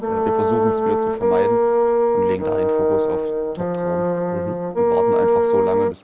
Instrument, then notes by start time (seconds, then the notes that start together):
bassoon
0.00 A3
1.19 A#3
2.39 D#3
3.56 F3
4.74 A#3